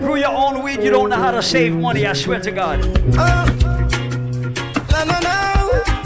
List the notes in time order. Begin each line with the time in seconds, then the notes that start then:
0.00 C#4
0.75 G#3
1.15 F#3
1.50 E3
1.92 C#3
2.25 F#3
3.06 B2